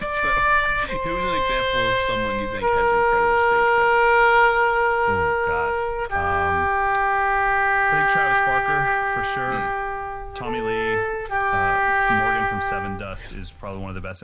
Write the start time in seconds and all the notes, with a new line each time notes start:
0.00 D5
0.88 C5
2.61 A#4
6.09 G4
10.44 A4
11.29 G4